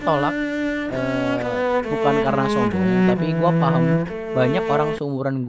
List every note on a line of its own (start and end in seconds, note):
0.00 0.90 D4
0.96 1.40 C#4
1.42 1.84 B3
1.84 2.26 A3
2.26 2.71 G#3
2.72 3.16 F#3
3.16 4.05 E3
4.08 4.98 A3